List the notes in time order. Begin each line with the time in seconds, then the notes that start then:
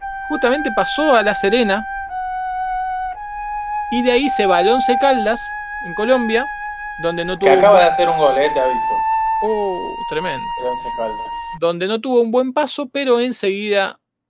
0.00 G5
2.08 F#5
3.14 G#5
4.21 G5
5.26 G#5
7.38 G5
8.42 A5
9.47 A#5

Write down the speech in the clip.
Justamente pasó a La Serena y de ahí se va al Once Caldas en Colombia, donde no que tuvo un acaba de hacer un gol, eh, te aviso. Oh, tremendo. El Once Caldas. donde no tuvo un buen paso, pero enseguida